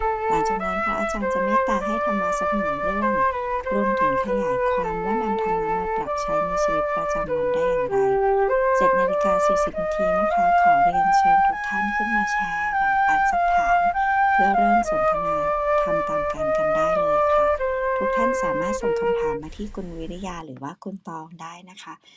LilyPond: \new Staff \with { instrumentName = "flute" } { \time 4/4 \tempo 4 = 99 a'4 e''4 c''4 d''4~ | d''4 c''8 b'8 c''4 b'4 | a'2 d''2 | b'4 g'4 c''4 d''4 |
dis''4 f''4 g''4 gis''4~ | gis''4 g''4 f''4 g''4 | f''8 dis''8 d''2 dis''4 | d''4 c''2 ais'4 | }